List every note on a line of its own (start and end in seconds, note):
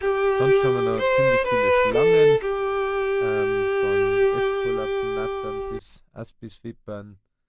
0.01 0.97 G4
0.97 1.44 C5
1.44 1.92 B4
1.92 2.40 A4
2.41 5.79 G4